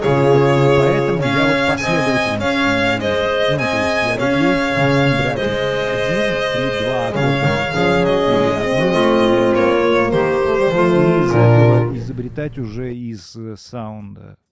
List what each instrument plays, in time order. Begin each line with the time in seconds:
0.00 double bass C#3, horn F4, clarinet G#4, violin C#5
1.18 double bass C#4, horn G#4, clarinet C#5, violin F5
1.77 double bass C4, clarinet D#5, violin G#5
2.39 double bass C#4, clarinet C#5, violin F5
2.98 double bass G#3, clarinet C5, violin D#5
3.56 double bass C4, clarinet D#5, violin G#5
4.17 double bass C#4, clarinet C#5, violin F5
4.76 double bass C#3
5.35 double bass G#3, clarinet C5, violin D#5
7.13 double bass C#3, clarinet C#5, violin F5
7.44 double bass D#3
7.72 double bass F3, horn C#4, clarinet G#4
8.02 double bass F#3, violin D#5
8.34 double bass G#3
8.61 horn C4
8.77 clarinet F#4
8.92 double bass A3, clarinet F4
9.54 double bass A#3, violin C#5
9.83 horn A#3
10.10 double bass D#3, clarinet G4, violin C5
10.43 horn A3
10.58 horn G3
10.70 double bass F3, horn A3, clarinet F4
11.30 double bass A#2, horn D4, violin A#4